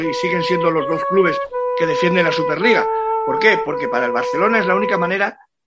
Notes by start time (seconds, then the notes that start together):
0.00 B4
0.74 C#5
1.50 B4
2.57 A4
3.68 B4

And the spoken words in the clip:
y siguen siendo los dos clubes que defienden la Superliga? ¿Por qué? Porque para el Barcelona es la única manera